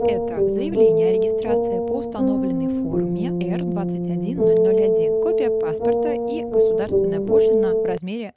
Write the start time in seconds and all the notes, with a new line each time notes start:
0.00 A#3
0.35 G3
0.75 A3
1.46 A#3
2.18 C4
2.92 F3
4.37 A3
5.80 A#3
6.51 A3
6.90 G3
7.27 A3